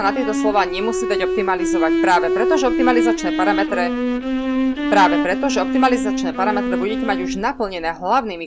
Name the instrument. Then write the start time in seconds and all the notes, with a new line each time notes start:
viola
0.00 C#4
0.53 F#4
1.58 E4
2.11 F#4
2.66 E4
3.17 D#4
3.68 B3
4.21 C4
4.76 D4
5.27 C4
6.34 B3
6.87 C4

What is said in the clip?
na tieto slova nemusí dať optimalizovať práve preto, že optimalizačné parametre Práve preto, že optimalizačné parametre budete mať už naplnené hlavnými